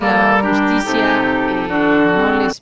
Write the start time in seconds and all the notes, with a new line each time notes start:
0.00 G3 A#3 A4 A#4
0.42 D4 G4
0.83 C3 D#4 A4
1.67 D3 D4 F#4
2.13 C4